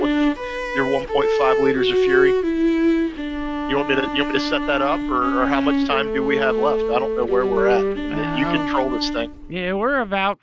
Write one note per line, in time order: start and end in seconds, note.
0.00 0.34 D4
0.35 1.04 B4
1.08 1.75 A4
1.75 2.43 F#4
2.43 3.12 E4
3.17 5.21 D4
5.21 5.89 C#4
5.89 7.27 A3
7.27 7.95 G3
7.95 9.33 D4